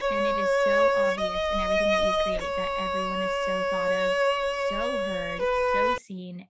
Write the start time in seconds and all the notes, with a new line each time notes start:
0.00 C#5
1.17 D#5
2.39 C#5
5.39 B4